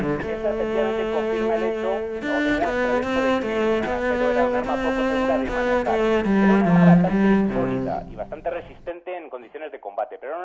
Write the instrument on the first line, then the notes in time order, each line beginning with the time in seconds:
cello
0.00 D3
0.22 A3
2.21 D4
2.64 B3
3.03 C4
3.42 A3
3.86 B3
4.64 C4
5.48 B3
5.85 A3
6.24 G3
6.64 F3
7.09 G3
7.49 C3